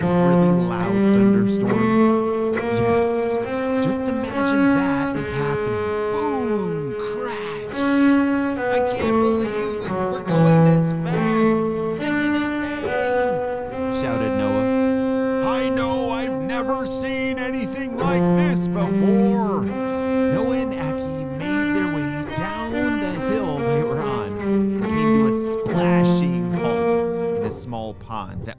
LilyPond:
\new Staff \with { instrumentName = "double bass" } { \time 4/4 \tempo 4 = 70 f4 g4 a4 ais4 | c'4 cis'4 gis2~ | gis4 cis'4 b8 a8 gis8 fis8 | e4 a4 d'4 b4 |
c'1~ | c'4 f4 g4 c'4~ | c'4 d'4 dis'8 d'8 c'8 ais8 | gis8 g8 a4 f4 ais4 | }